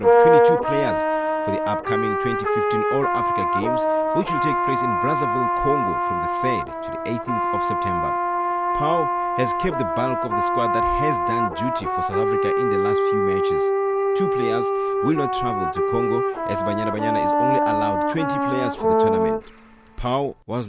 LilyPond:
\new Staff \with { instrumentName = "trombone" } { \time 4/4 \tempo 4 = 99 ais4 dis'2 g'4 | gis'4 f'4 dis'4 f'4~ | f'2. e'4 | f'1 |
e'4 f'2 e'8 fis'8 | g'1~ | g'4 fis'4 g'4 e'4 | d'2 cis'4 a4 | }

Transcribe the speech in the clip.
of 22 players for the upcoming 2015 All-Africa Games, which will take place in Brazzaville, Congo from the 3rd to the 18th of September. Pauw has kept the bulk of the squad that has done duty for South Africa in the last few matches. Two players will not travel to Congo as Banyana Banyana is only allowed 20 players for the tournament. Pauw was